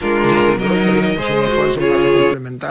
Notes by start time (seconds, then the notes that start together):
0.01 G#3 D4 F4 A#4
0.56 F#3 D#4 A#4 D#5
1.15 G#3 G#4 C5
1.48 F#4
1.75 C#3 F4 G#4 C#5